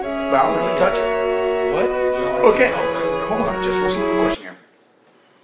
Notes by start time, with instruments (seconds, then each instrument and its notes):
0.00 bassoon C#4, cello G#4, violin C#5, flute E5
0.46 bassoon B3
0.88 bassoon A#3, cello F#4
1.76 bassoon B3, violin B4, flute D#5
2.60 bassoon E3, cello G#4, flute C#5
3.47 bassoon F#3, cello F#4, violin A#4
3.93 cello E4, violin G#4